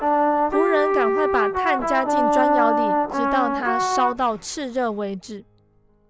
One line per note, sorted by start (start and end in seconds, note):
0.00 0.51 D4
0.51 1.54 G4
1.54 1.80 F#4
1.81 2.05 E4
2.05 3.08 D4
3.12 3.63 C#4
3.64 4.16 F#4